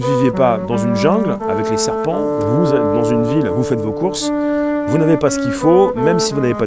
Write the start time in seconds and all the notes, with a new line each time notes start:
0.00 B3
0.32 F#3
0.70 G3
1.38 A3
2.09 D3
4.19 D4
5.22 C#4
5.58 B3
5.95 A3
6.29 G#3